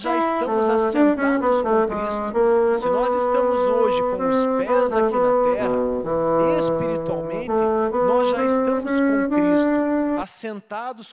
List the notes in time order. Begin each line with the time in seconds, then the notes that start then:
0.04 E4
0.46 A3
0.93 D4
1.16 C#4
1.40 B3
1.63 A3
1.88 G#3
2.33 A#3
2.80 B3
4.18 C4
4.66 B3
4.90 A3
5.10 B3
5.57 B2
6.03 E3
7.47 A3
7.90 B3
8.35 C4
8.84 C#4
9.29 D4